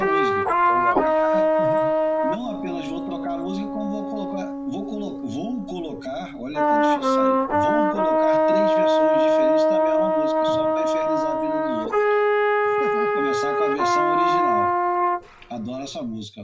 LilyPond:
\new Staff \with { instrumentName = "trombone" } { \time 4/4 \tempo 4 = 126 g'4 f'4 dis'2~ | dis'4 cis'2.~ | cis'1~ | cis'4.~ cis'16 d'4 c'4 d'16~ |
d'8. dis'2.~ dis'16~ | dis'1~ | dis'4 gis'2.~ | gis'4 f'2. | }